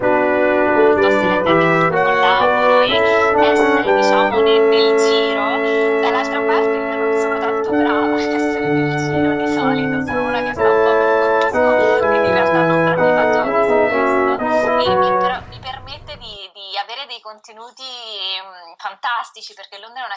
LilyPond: <<
  \new Staff \with { instrumentName = "trumpet" } { \time 4/4 \tempo 4 = 125 b'2 d''4 e''4 | fis''4 d''4 e''4 fis''4 | g''4 e''2.~ | e''1 |
fis''1~ | fis''4 gis''4 a''2 | fis''4 gis''2 fis''4 | e''2 dis''4 cis''4 | }
  \new Staff \with { instrumentName = "horn" } { \time 4/4 fis'2 b'2 | cis''4 b'4 a'2 | b'4 a'2.~ | a'1~ |
a'1~ | a'4 b'4 cis''2 | b'2.~ b'8 a'8 | gis'4 fis'4 b'2 | }
  \new Staff \with { instrumentName = "trombone" } { \time 4/4 d'2. g'4 | fis'2 e'4 d'8 cis'8 | d'4 cis'2.~ | cis'1 |
d'1~ | d'2 e'2 | dis'4 e'2 dis'4 | e'8 dis'8 cis'4 dis'8 e'8 fis'4 | }
  \new Staff \with { instrumentName = "tuba" } { \time 4/4 b4. a8 g8 fis8 e4 | ais4 b4 cis'4 d'4 | g4 a2.~ | a1 |
d'2 d4 d'4 | c'4 b4 a2 | b8 a8 gis8 fis8 e4 b4 | cis'8 b8 ais4 b4 fis4 | }
>>